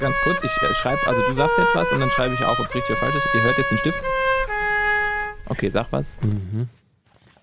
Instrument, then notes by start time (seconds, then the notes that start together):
oboe
0.00 C#5
0.40 D#5
0.87 C#5
1.09 B4
1.36 A#4
1.78 B4
1.98 C#5
2.22 D#5
2.70 C#5
4.02 C5
4.47 G#4